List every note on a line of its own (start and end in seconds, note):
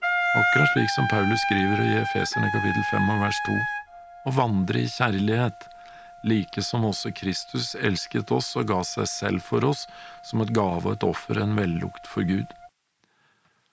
0.02 0.75 F5
0.75 2.29 G5
2.31 3.85 G#5
3.85 12.69 F5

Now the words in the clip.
Akkurat slik som Paulus skriver i Efeserne kapittel 5 og vers 2, å vandre i kjærlighet, like som også Kristus elsket oss og ga seg selv for oss som et gave og et offer, en vellukt for Gud.